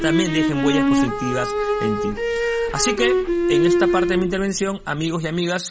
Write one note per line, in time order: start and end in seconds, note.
0.00 0.26 E4
0.26 0.52 D#4
0.52 1.06 C#4
1.06 2.15 G#4
2.16 2.71 A#4
2.74 2.97 G#4
2.97 3.25 F#4
3.27 4.36 F4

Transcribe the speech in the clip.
también dejen huellas positivas en ti. Así que, en esta parte de mi intervención, amigos y amigas